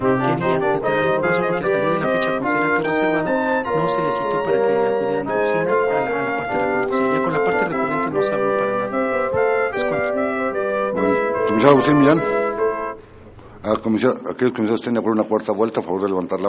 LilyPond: <<
  \new Staff \with { instrumentName = "trumpet" } { \time 4/4 \tempo 4 = 148 g'4 c''8 d''8 dis''4 f''8 dis''16 f''16 | d''4 dis''4 f''4 g''4 | a''4 ais''2.~ | ais''4 gis''4 f''2~ |
f''4 e''4 f''4 e''4 | d''2 e''4 f''4 | g''8 f''8 e''4 d''4 e''4 | c''4 d''4 e''4 c''4 | }
  \new Staff \with { instrumentName = "horn" } { \time 4/4 dis'8 f'8 g'4 c''2 | b'4 c''4 ais'2 | c''4 cis''2.~ | cis''4 c''2 ais'4 |
g'2 a'4 g'8 a'8 | b'2 c''2 | d''4. c''8 b'2~ | b'8 a'8 gis'8 a'8 b'4 a'4 | }
  \new Staff \with { instrumentName = "trombone" } { \time 4/4 c'8 d'8 dis'8 d'8 dis'4 gis'4 | g'2 f'4 dis'4~ | dis'4 f'2 ais4~ | ais4 dis'4 f'8 dis'8 cis'4 |
d'4 c'4. d'8 e'8 f'8 | g'2. a'4 | g'2. e'4~ | e'4 f'4 e'2 | }
  \new Staff \with { instrumentName = "tuba" } { \time 4/4 c4 c'8 ais8 gis8 g8 f4 | g4 c'4 d'4 dis'4 | c'4 ais4. gis8 g4~ | g4 gis4 a4 ais4 |
b4 c'4 a8 b8 c'4 | g2 c'8 b8 a4 | b4 c'4 g4 gis4 | a8 c'8 b8 a8 gis4 a4 | }
>>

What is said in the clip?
quería entregar la información o que hasta el día de la fecha considera que es reservada, no se les citó para que acudieran a la oficina a la, a la parte recurrente. O sea, ya con la parte recurrente no se habló para nada. ¿Es cuánto? Bueno, comisario Agustín Millán. A comisario, aquellos comisarios estén de acuerdo una cuarta vuelta, a favor de levantar la